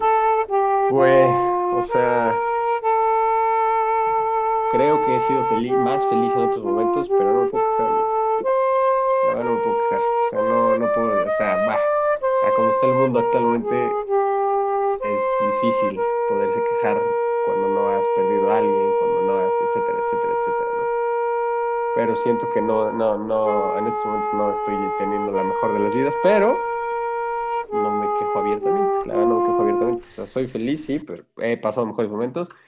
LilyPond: \new Staff \with { instrumentName = "saxophone" } { \time 4/4 \tempo 4 = 64 a'8 g'8 f'4 ais'4 a'4~ | a'2 g'4 f'8 g'8 | a'4 c''4 ais'4 c''8 d''8 | dis''8 d''8 c''4 ais'8 gis'8 g'4 |
c''4 ais'2.~ | ais'1~ | ais'4 gis'2 ais'4~ | ais'4. gis'4 g'8 f'4 | }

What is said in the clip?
Pues, o sea, creo que he sido feliz, más feliz en otros momentos, pero no me puedo quejar, güey. La verdad no me puedo quejar. O sea, no, no puedo, o sea, va, como está el mundo actualmente, es difícil poderse quejar cuando no has perdido a alguien, cuando no has, etcétera, etcétera, etcétera, ¿no? Pero siento que no, no, no, en estos momentos no estoy teniendo la mejor de las vidas, pero no me quejo abiertamente, la verdad no me quejo abiertamente. O sea, soy feliz, sí, pero he pasado mejores momentos,